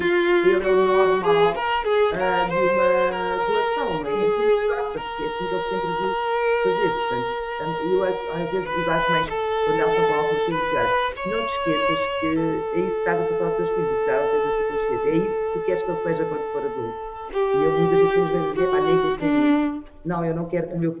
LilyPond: \new Staff \with { instrumentName = "violin" } { \time 4/4 \tempo 4 = 97 f'4 fis'4 gis'8 ais'8 gis'8 ais'8 | c''4 ais'4. gis'4. | ais'1~ | ais'2 b'4 a'4~ |
a'4 b'4 cis''2 | a'1~ | a'1 | g'2 fis'4 d'4 | }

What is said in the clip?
isso. Ele é o normal uh, de uma relação, não é? É assim que se trata, porque é assim que ele sempre viu fazer. Portanto, eu às vezes digo às mães, quando elas estão com algumas coisas, assim, olha, não te esqueças que é isso que estás a passar aos teus filhos, e se calhar não tens essa consciência, é isso que tu queres que ele seja quando for adulto. E eu muitas vezes tenho os meus a dizer, pá, nem pensei nisso. Não, eu não quero que o meu